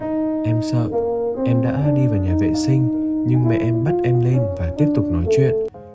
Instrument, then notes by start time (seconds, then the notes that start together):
tuba
0.00 D#4
0.91 A#3
1.36 C4
1.82 D4
2.27 D#4
3.44 E4
3.86 F4
4.32 C#4
4.76 D4
5.25 A3